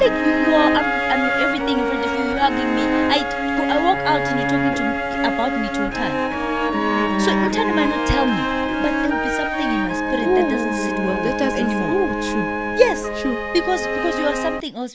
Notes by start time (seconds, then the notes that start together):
0.00 C4 D#4 G#4 D#5
0.79 C#4 F5
1.56 A#3 A#4 F#5
2.37 C4 D#4 G#4
3.13 C#4 F5
3.93 C#3
4.75 C#4
5.91 C4 D#4 G#5
6.30 A#3 C#5
6.72 G#3 A#5
7.10 G3
7.51 G#3 C5 G#5
7.90 A#3
8.28 C4
8.72 C#4
9.09 D#4 A#4 G5
9.51 C#5
9.87 G#3 C5 G#5
13.01 G#4 D#5
13.82 C4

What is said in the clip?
Like you, you are. I'm. I'm your everything in front of you. You're hugging me. I go. I walk out and you're talking to me about me to Utando. Mm. So Utando might not tell me, but there will be something in my spirit that doesn't sit well with that you anymore. Ooh, true. Yes, True. because because you are something else.